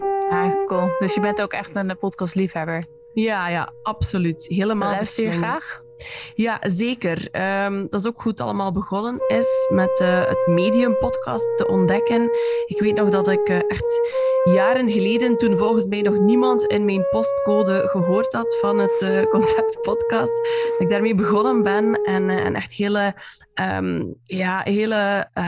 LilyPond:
\new Staff \with { instrumentName = "horn" } { \time 4/4 \tempo 4 = 85 g'4 c''8 gis'8 ais'2~ | ais'1~ | ais'1~ | ais'4 c''2. |
ais'2 gis'4. ais'8 | c''4 ais'4. gis'4. | cis''4. c''8 ais'4 a'4 | ais'2 gis'2 | }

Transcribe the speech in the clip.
Ah, cool. Dus je bent ook echt een podcastliefhebber? Ja, ja, absoluut. Helemaal. Luister je graag? Ja, zeker. Um, dat is ook goed allemaal begonnen is met uh, het Medium podcast te ontdekken. Ik weet nog dat ik uh, echt jaren geleden, toen volgens mij nog niemand in mijn postcode gehoord had van het uh, concept podcast, dat ik daarmee begonnen ben en, en echt hele, um, ja, hele